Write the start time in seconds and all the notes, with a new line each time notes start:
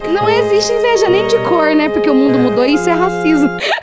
0.00 G#3 G#4 C5 D#5
0.90 G3 A#4 C#5
1.80 G#3 G#4 C5
2.71 F3 F5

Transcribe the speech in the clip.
que Não fala, existe inveja nem de cor, né? Porque o mundo mudou e isso é racismo.